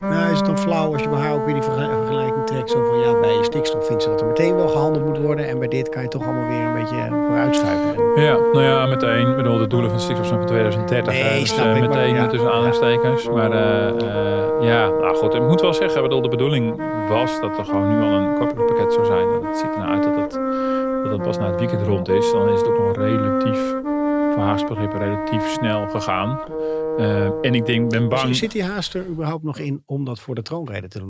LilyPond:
\new Staff \with { instrumentName = "bassoon" } { \time 4/4 \tempo 4 = 68 g4 a2 ais4 | dis2. dis'4 | d'4 ais4 c'4 f4~ | f4 a4 ais4 ais,4 |
dis2. dis'4 | d'4 ais4 dis'8 d'8 c'4 | f4 ais4 c'4 d'4 | dis'2 dis2 | }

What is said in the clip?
Ja, is het dan flauw als je bij haar ook weer die verge- vergelijking trekt? Zo van ja, bij stikstof vindt ze dat er meteen wel gehandeld moet worden. En bij dit kan je toch allemaal weer een beetje eh, vooruitschuiven. En, Ja, nou ja, meteen. Ik bedoel, de doelen van stikstof zijn van 2030. Nee, hè, dus snap eh, ik, maar meteen ja, tussen aanhalingstekens. Maar ja, nou goed. En ik moet wel zeggen, bedoel, de bedoeling was dat er gewoon nu al een pakket zou zijn. Nou, dat ziet er nou uit dat dat, dat dat pas na het weekend rond is. Dan is het ook nog relatief, voor Haagse begrippen, relatief snel gegaan. Eh, en ik denk, ben bang... Zit die haast er überhaupt nog in om dat voor de troonrede te doen?